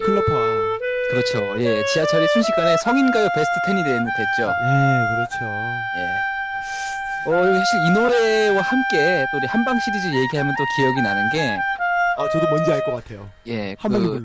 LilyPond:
\new Staff \with { instrumentName = "clarinet" } { \time 4/4 \tempo 4 = 148 a'2 b'2 | cis''4 d''4 e''4 f''4~ | f''2 g''4 f''4~ | f''4 g''2.~ |
g''2 f''2 | g''1~ | g''4 ais''8 g''8 ais''4 g''4 | gis''8 g''8 f''4 dis''2 | }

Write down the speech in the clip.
클럽화. 그렇죠. 예, 지하철이 순식간에 성인가요 베스트 10이 됐, 됐죠. 예, 그렇죠. 예. 어, 사실 이 노래와 함께 또 우리 한방 시리즈 얘기하면 또 기억이 나는 게, 아, 저도 뭔지 알 것 같아요. 예, 그.